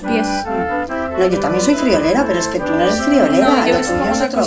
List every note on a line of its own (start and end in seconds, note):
0.00 0.43 G3
0.00 0.42 D4
0.00 0.43 B4
0.00 0.45 G5
0.43 0.65 A3
0.43 0.67 C4
0.43 0.85 A4
0.43 0.87 F5
0.67 0.87 B3
0.67 0.86 D4
0.86 1.30 C4
0.86 1.07 E4
0.86 1.09 G4
0.86 1.28 E5
1.09 1.29 F#4
1.09 1.30 A4
1.28 1.72 G3
1.28 1.50 G4
1.28 2.13 B4
1.28 1.70 D5
1.51 1.72 F4
1.71 2.15 G#3
1.71 2.58 E4
1.71 1.91 E5
1.91 2.12 D5
2.13 2.57 A3
2.13 2.56 A4
2.13 2.57 C5
2.57 2.96 B3
2.57 2.97 D4
2.57 3.42 G4
2.57 2.99 D5
2.96 3.38 C4
2.96 4.24 C4
2.96 3.83 E5
3.39 3.81 A3
3.39 4.24 A4
3.83 4.24 D3
3.83 4.24 F5